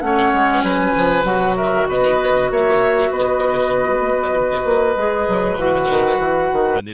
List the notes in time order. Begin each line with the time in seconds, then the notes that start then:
0.00 A3 C#4 C#5 F#5
0.32 G#3
0.61 F#3 B4 G#5
0.96 F3
1.23 F#3 F#4 F#5
1.56 A#4 E5
1.88 B3 B4 D#5
2.50 A#3 C#5 E5
3.10 B3 B4 D#5
4.64 A#3
4.96 G#3 G#4
5.28 F#3
5.57 E3 F#4 F#5
5.89 D#3
6.19 E3
6.52 D#3